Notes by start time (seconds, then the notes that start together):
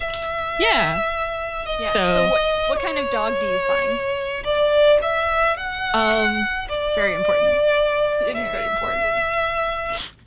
0.00 E5
1.65 D#5
2.77 C#5
4.44 D5
5.02 E5
5.57 F#5
6.68 D5
8.33 E5